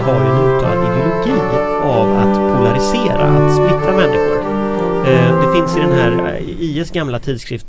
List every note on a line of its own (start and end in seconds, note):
0.00 0.63 C3
0.00 0.63 E4
0.00 0.63 G4
0.00 1.27 C5
0.63 1.26 F3
0.63 0.96 F4
0.63 1.90 A4
0.96 1.27 E4
1.27 1.91 F#3
1.27 5.07 D4
1.27 1.91 D5
1.91 3.18 G3
1.91 3.15 G4
1.91 3.16 B4
3.15 3.81 D3
3.15 3.78 F#4
3.15 4.11 D5
3.78 4.44 F#3
3.78 4.41 A4
4.12 4.43 C5
4.42 4.75 G3
4.42 5.68 G4
4.42 5.05 A#4
4.75 5.06 F3
5.05 5.69 E3
5.05 6.34 C4
5.05 5.68 C5
5.69 6.32 F3
5.69 6.35 F4
5.69 6.35 A4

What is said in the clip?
har ju en uttalad ideologi av att polarisera, att splittra människor. Eh, Det finns i den här eh, IS gamla tidskrift